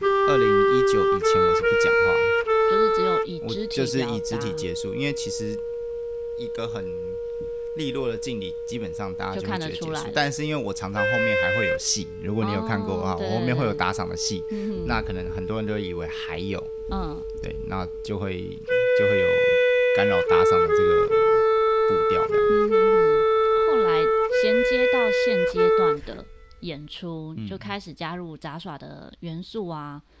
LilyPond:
\new Staff \with { instrumentName = "clarinet" } { \time 4/4 \tempo 4 = 74 g'4. a'8 ais'4 a'4 | ais'1~ | ais'1~ | ais'4. c''4 a'4.~ |
a'1~ | a'2. b'4~ | b'4 a'8 gis'8 a'4. gis'8 | a'2 b'4. a'8 | }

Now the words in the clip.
二零一九以前我是不讲话的，就是只有以肢体，就是以肢体结束。因为其实一个很利落的敬礼，基本上大家就会觉得出来。但是因为我常常后面还会有戏，如果你有看过的话，哦、我后面会有打赏的戏，嗯、那可能很多人都以为还有，嗯，对，那就会就会有干扰打赏的这个步调这样子。嗯哼哼。后来衔接到现阶段的演出，就开始加入杂耍的元素啊。